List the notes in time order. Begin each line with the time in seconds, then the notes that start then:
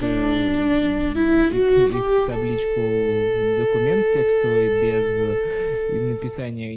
0.00 D4
1.15 E4
1.51 F#4
1.92 G4
2.31 A4